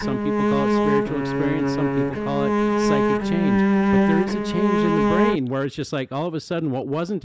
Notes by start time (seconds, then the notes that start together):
0.00 G#3
1.06 C#3
2.14 G#3
3.20 G3
4.31 G#3